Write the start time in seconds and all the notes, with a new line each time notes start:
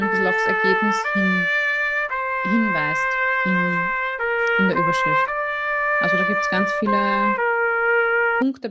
0.00 A4
1.03 D5
2.10 C5
4.19 A#4
4.74 C5
5.27 D5
6.86 C5
7.38 A#4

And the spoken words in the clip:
ein bisschen aufs Ergebnis hin, hinweist im, in der Überschrift. Also da gibt es ganz viele Punkte,